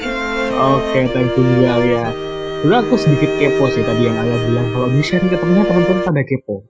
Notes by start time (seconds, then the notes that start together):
0.00 A3 C4 C5 F5
0.50 D#5
1.02 A#3 F4 A#4 D5
2.02 D#3 G4 D#5
5.08 A#3 F4 D5